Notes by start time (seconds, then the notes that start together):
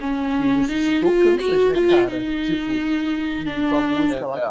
0.00 C#4
0.68 D#4
1.03 F4
1.39 F#4
1.74 F4
2.07 D#4
3.45 D4